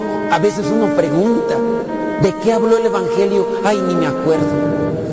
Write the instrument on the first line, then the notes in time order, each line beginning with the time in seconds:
bassoon
0.00 D#4
0.61 D4
1.23 A#3
1.86 D#4
2.50 A#3
3.69 C4
4.30 D4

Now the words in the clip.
a veces uno pregunta, ¿de qué habló el Evangelio? Ay, ni me acuerdo.